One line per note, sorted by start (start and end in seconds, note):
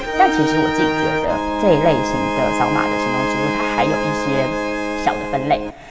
0.00 0.65 D#4
0.00 1.27 A#4
0.00 1.26 G5
0.06 5.71 D#4
0.65 1.28 D#3
1.27 5.71 G#3
1.27 5.69 C5
1.27 5.71 G#5